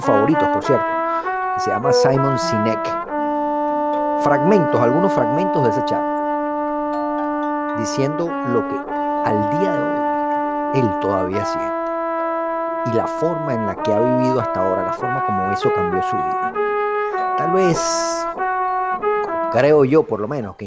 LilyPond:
\new Staff \with { instrumentName = "trombone" } { \time 4/4 \tempo 4 = 98 cis'8 d'8 e'4 fis'4 b8 e'8~ | e'4 d'2.~ | d'1~ | d'4. cis'4 d'4.~ |
d'2~ d'8 e'4.~ | e'2~ e'8 dis'4 e'8~ | e'8 fis'4 gis'8 fis'4 gis'4 | fis'4 e'4 fis'4 gis'8 e'8 | }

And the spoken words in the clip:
favoritos, por cierto, que se llama Simon Sinek, fragmentos, algunos fragmentos de esa charla, diciendo lo que al día de hoy él todavía siente y la forma en la que ha vivido hasta ahora, la forma como eso cambió su vida. Tal vez, creo yo por lo menos, que